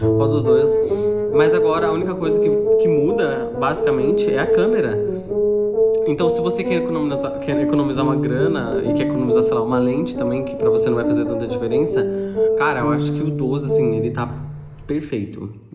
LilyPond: \new Staff \with { instrumentName = "tuba" } { \time 4/4 \tempo 4 = 136 a,4 a4 gis4 a4 | gis8 fis8 gis4 a4 ais4 | b8 a8 gis4 a4 gis8 fis8 | gis4 a4 ais4 b4 |
cis'4 d'4 d4 g8 cis'16 g16 | d'4 a4 b4 cis'4 | a4 d'8 cis'8 b8 a8 g4 | a4 d2 a4 | }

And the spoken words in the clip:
qual dos dois? Mas agora a única coisa que, que muda, basicamente, é a câmera. Então, se você quer economizar, quer economizar uma grana e quer economizar, sei lá, uma lente também, que para você não vai fazer tanta diferença, cara, eu acho que o 12, assim, ele tá perfeito.